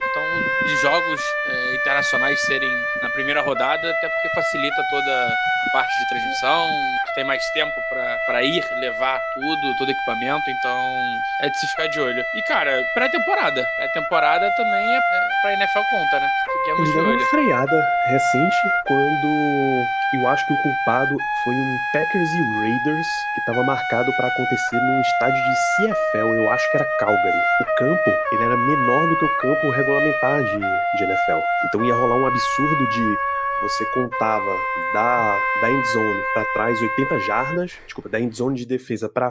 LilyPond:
\new Staff \with { instrumentName = "trumpet" } { \time 4/4 \tempo 4 = 51 c''4 d''2 e''4 | fis''4 g''4 e''2 | g''2 e''2 | f''4 g''4 c''4 f''4 |
g''2 gis''2 | fis''4 f''4 dis''4 f''8 dis''8 | cis''4 dis''4 f''4 cis''4~ | cis''4 c''2. | }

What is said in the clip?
Então, de jogos é, internacionais serem na primeira rodada, até porque facilita toda a parte de transmissão, tu tem mais tempo pra pra ir, levar tudo, todo equipamento, então é de se ficar de olho. E, cara, pré-temporada. Pré-temporada também é, é pra NFL conta, né? Fiquemos de deram uma olho. freada recente quando eu acho que o culpado foi um Packers e Raiders que estava marcado para acontecer num estádio de CFL, eu acho que era Calgary. O campo, ele era menor do que o campo regulamentar de, de NFL. Então ia rolar um absurdo de você contava da, da endzone para trás 80 jardas, desculpa, da endzone de defesa para